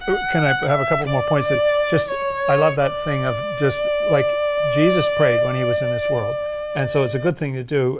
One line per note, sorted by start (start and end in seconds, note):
0.00 0.68 F#5
0.68 1.03 E5
1.06 2.07 D5
2.07 2.77 C#5
2.79 7.31 D5